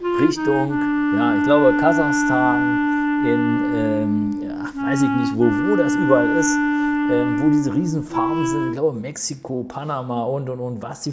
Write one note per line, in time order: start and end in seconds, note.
0.00 0.33 F4
0.33 0.66 D#4
0.66 4.71 D4
4.72 5.37 C#4
5.37 8.06 D4
8.10 8.75 E4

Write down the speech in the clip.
Richtung, ja, ich glaube Kasachstan, in, ähm, ja, weiß ich nicht, wo, wo das überall ist ähm, wo diese riesen Farmen sind, ich glaube Mexiko, Panama und und und, was sie